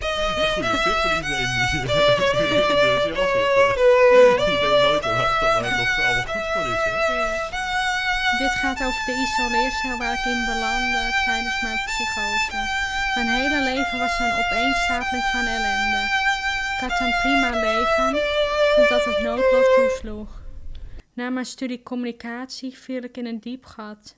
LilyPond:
\new Staff \with { instrumentName = "violin" } { \time 4/4 \tempo 4 = 96 dis''4 e''4 fis''4 d''8 cis''16 d''16~ | d''4 cis''4 b'4 d''4 | e''4 fis''4 e''2 | fis''2 a''2 |
g''2. a''4 | g''2 f''2 | g''2. f''4 | e''4 d''2 c''4 | }